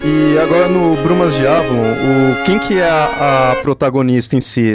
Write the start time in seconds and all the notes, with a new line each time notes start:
0.00 C#4 F4 G#4 C#5
0.91 C4 D#4 D#5
1.80 C#4 F5
2.71 A#3 A#4 F#5
3.19 C5